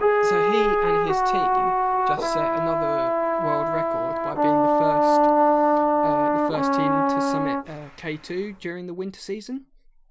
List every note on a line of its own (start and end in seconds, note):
0.00 1.09 G#4
1.09 2.18 F#4
2.20 4.34 E4
4.34 6.53 D4
6.56 7.65 C#4